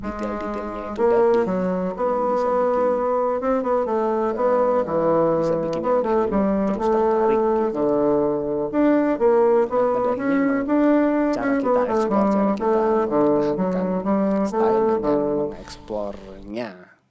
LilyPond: \new Staff \with { instrumentName = "bassoon" } { \time 4/4 \tempo 4 = 124 gis2 ais4 fis4 | b2. c'8 b8 | a4 b4 e2 | b8 a8 g4 a2 |
d2 d'4 ais4 | b4 cis'4 d'4. cis'8 | b8 a8 g4 a4 d4 | fis4 g4 a4 d4 | }